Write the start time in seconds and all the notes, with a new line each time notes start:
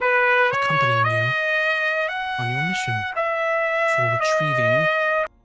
0.00 B4
0.51 C#5
1.04 D#5
2.08 F#5
3.15 E5
4.20 D#5